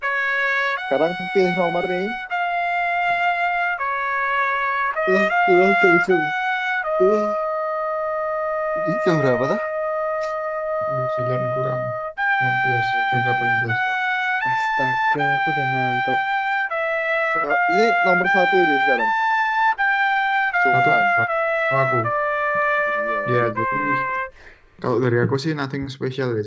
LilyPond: \new Staff \with { instrumentName = "trumpet" } { \time 4/4 \tempo 4 = 79 cis''4 fis''2 f''4~ | f''4 cis''4. dis''8 f''4 | fis''4 dis''2.~ | dis''1 |
g''2 fis''4 a''4 | g''2 e''4 f''4 | g''4 a''4 g''4 f''4 | e''4 d''2 c''4 | }